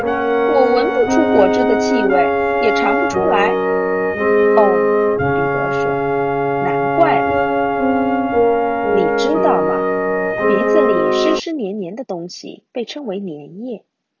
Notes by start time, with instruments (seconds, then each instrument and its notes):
0.00 tuba A#3, trombone C#4, horn A#4
0.06 trumpet F#5
1.06 tuba C4, trombone D#4, horn G#4
2.08 tuba C#4, trombone C#4, trumpet F5
3.12 tuba F#3, horn A#4, trumpet D#5
4.13 tuba G#3, trombone C4, horn G#4
5.18 tuba C#3, trombone C#4, trumpet F5
7.28 tuba C#4
7.78 tuba C4
8.31 tuba A#3, horn A#4
8.83 tuba G#3
9.33 tuba F#3, trumpet D#5
10.37 tuba G#3, trombone C4, horn G#4
10.88 horn F#4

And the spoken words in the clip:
，“我闻不出果汁的气味，也尝不出来。”哦，彼得说，“难怪了。你知道吗？”鼻子里湿湿黏黏的东西被称为粘液。